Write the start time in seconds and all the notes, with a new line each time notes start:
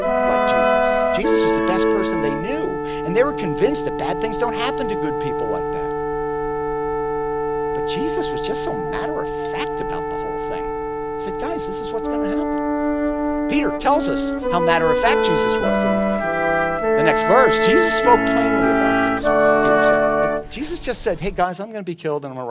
0.00 G#3 B3 B4 E5
1.21 A3 E4 A4 C#5
2.41 D3 D4 F#5
12.01 D4
13.81 C#4
14.41 B3 B4
15.01 A3
15.61 G3 E5
16.18 E3 G4
16.80 A3 A4
18.01 A2 C#4
18.60 G4
19.21 D3 A3 F#4 D5